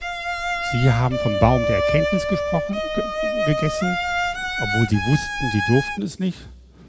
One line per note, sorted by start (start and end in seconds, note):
0.01 1.10 F5
1.10 2.72 D5
2.72 3.81 D#5
3.81 4.34 F5
4.34 4.88 F#5
4.93 5.98 G#5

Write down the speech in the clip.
Sie haben vom Baum der Erkenntnis gesprochen, gegessen, obwohl sie wussten, sie durften es nicht.